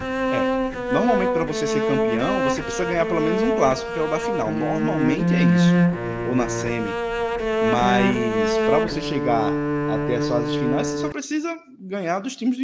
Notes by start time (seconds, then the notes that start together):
0.00 C4
0.74 B3
1.49 A3
2.20 C4
2.59 A#3
2.97 A3
3.72 A#3
4.45 D#3
5.18 F3
5.92 A#2
6.67 A#3
7.39 A3
7.80 G3
8.13 A3
8.90 D3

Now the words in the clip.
É. Normalmente, para você ser campeão, você precisa ganhar pelo menos um clássico, que é o da final. Normalmente é isso. Ou na semi. Mas para você chegar até as fases finais, você só precisa ganhar dos times do